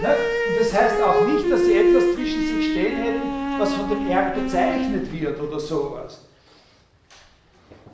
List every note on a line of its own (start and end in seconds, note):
0.00 0.72 A#4
0.73 1.43 G#4
1.43 2.15 F4
2.16 2.88 D#4
2.88 4.32 C#4
4.32 5.04 C4